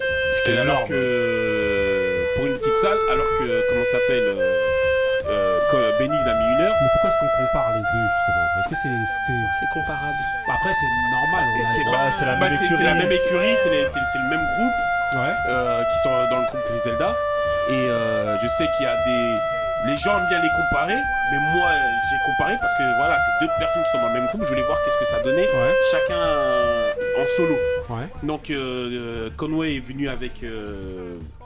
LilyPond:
\new Staff \with { instrumentName = "clarinet" } { \time 4/4 \tempo 4 = 69 c''4 b'2 a'4 | b'4 c''4 d''4 e''4~ | e''4 f''4 g''2 | a''2 g''4 c''4 |
f''2 e''4 d''4~ | d''4 e''2 f''4 | g''2 f''4 e''4 | d''4 c''4 d''4 b'4 | }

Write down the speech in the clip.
Ce qui est Et alors énorme. que pour une petite salle, alors que comment ça s'appelle euh, euh, Benny il a mis une heure. Mais pourquoi est-ce qu'on compare les deux justement? Est-ce que c'est c'est C'est comparable. après c'est normal C'est la bah, même c'est- écurie. c'est la même écurie, c'est les- c'est c'est le même groupe. Ouais. euh, qui sont dans le groupe Griselda. Et euh, je sais qu'il y a des. Les gens aiment bien les comparer, mais moi j'ai comparé parce que voilà, c'est deux personnes qui sont dans le même groupe. Je voulais voir qu'est-ce que ça donnait. Ouais. Chacun euh, en solo. Ouais. Donc euh, euh, Conway est venu avec euh,